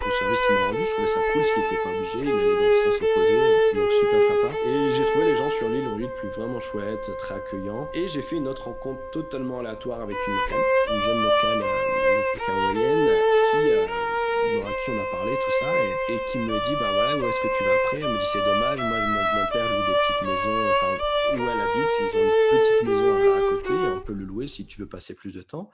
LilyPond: \new Staff \with { instrumentName = "violin" } { \time 4/4 \tempo 4 = 80 b'4 a'2 gis'4 | a'4 gis'4 a'2 | c''1~ | c''4. b'8 c''8 d''4 c''8~ |
c''8 ais'8 a'4. ais'4 c''8~ | c''2 d''4 c''4 | d''4 e''4 d''4 cis''4 | d''8 ais'4 a'4 g'4 fis'8 | }